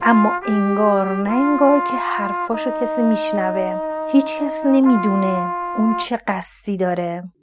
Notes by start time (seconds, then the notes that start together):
0.00 F4
0.41 G4
1.28 F4
2.51 D#4
4.84 F4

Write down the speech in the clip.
اما انگار نه انگار که حرفاشو کسی میشنوه. هیچ کس نمی‌دونه اون چه قصدی داره.